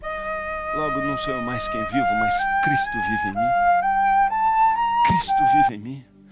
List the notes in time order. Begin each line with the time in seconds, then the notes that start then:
0.02 D#5
1.92 F5
2.38 G5
2.83 G#5
3.35 F5
3.81 G5
4.29 A5
4.75 A#5
5.27 G5